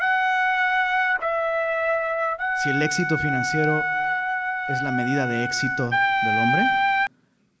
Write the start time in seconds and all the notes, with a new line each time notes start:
0.00 F#5
1.21 E5
2.38 F#5
5.90 G5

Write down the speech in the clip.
Si el éxito financiero es la medida de éxito del hombre,